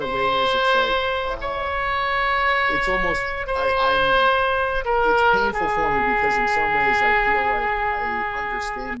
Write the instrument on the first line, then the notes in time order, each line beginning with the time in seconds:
oboe
0.00 C5
1.40 C#5
3.46 C5
4.84 A#4
5.53 G#4